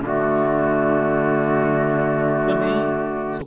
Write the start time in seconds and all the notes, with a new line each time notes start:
0.00 D3 A3 F#4 D5